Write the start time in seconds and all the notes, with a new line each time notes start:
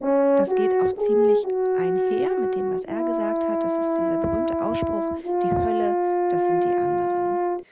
0.01 C#4
0.47 F#4
0.97 G#4
1.43 F#4
2.86 E4
5.24 F4